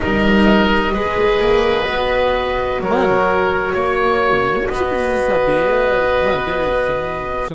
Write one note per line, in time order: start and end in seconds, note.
0.00 0.95 G3
0.00 0.91 D#4
0.00 0.93 A#4
0.00 2.82 D#5
0.93 1.40 G#3
0.93 1.84 G#4
0.93 2.81 B4
1.40 1.86 A#3
1.84 2.80 B3
1.84 7.47 F#4
2.80 3.73 F#3
2.80 3.73 A#4
2.80 4.69 C#5
3.73 4.68 A#3
3.73 4.67 C#5
4.69 7.48 B3
4.69 7.48 B4
4.69 7.48 D#5